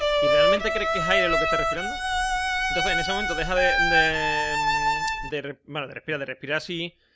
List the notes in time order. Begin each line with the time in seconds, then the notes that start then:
0.00 D5
0.59 E5
1.76 F#5
3.55 G5
4.13 A5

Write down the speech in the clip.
¿y realmente crees que es aire lo que está respirando? Entonces, en ese momento deja de, de, bueno, de respirar, de respirar así